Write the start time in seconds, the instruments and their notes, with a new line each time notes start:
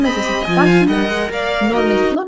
0.00 cello C4, viola G#4, violin D#5 B5
0.23 viola G4
0.43 cello F3, viola F4, violin G#5
0.64 violin F5
0.86 cello G3, viola A#4, violin D#5 F#5
1.08 cello G#3
1.30 cello A#3, violin D5 F5
1.69 viola F#4, violin A#4 D#5
1.75 cello D#4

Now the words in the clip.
necesita páginas, no, no